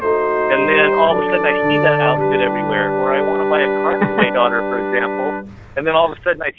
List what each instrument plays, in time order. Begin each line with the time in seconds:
0.00 tuba A3, trombone D#4, horn F#4, trumpet C5
0.52 tuba G3, horn G4
1.08 tuba F#3, trombone D4, horn A4, trumpet D5
1.61 tuba D3
2.16 tuba G3, horn G4, trumpet B4